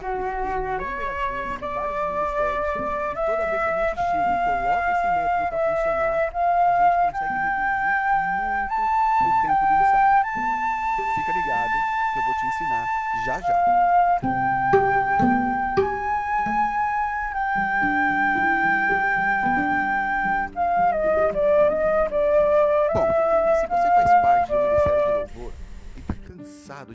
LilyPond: \new Staff \with { instrumentName = "flute" } { \time 4/4 \tempo 4 = 76 fis'4 cis''4 d''2 | e''4 f''2 e''4 | f''4 g''2 a''4 | g''4 a''2.~ |
a''4 f''4 g''2 | gis''2 g''2~ | g''2 f''8 dis''8 d''8 dis''8 | d''4 e''4 f''4 d''4 | }